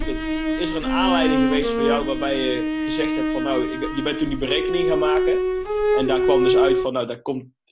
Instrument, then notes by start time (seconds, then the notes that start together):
viola
0.00 D#4
0.82 C4
1.62 A#3
1.99 D#4
4.44 F#4
5.65 G#4
6.05 F#4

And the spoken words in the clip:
is er een aanleiding geweest voor jou waarbij je gezegd hebt van nou, ik, je bent toen die berekening gaan maken. En daar kwam dus uit van nou, daar komt